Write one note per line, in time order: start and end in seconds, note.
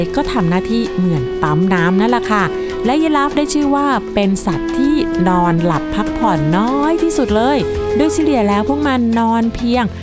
0.00 4.42 F#4
4.46 5.57 E4
5.57 6.67 D#4
6.67 8.89 G#4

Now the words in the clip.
ก็ทำหน้าที่เหมือนปั๊มน้ำนั่นแหละค่ะและยีราฟได้ชื่อว่าเป็นสัตว์ที่นอนหลับพักผ่อนน้อยที่สุดเลยโดยเฉลี่ยแล้วพวกมันนอนเพียง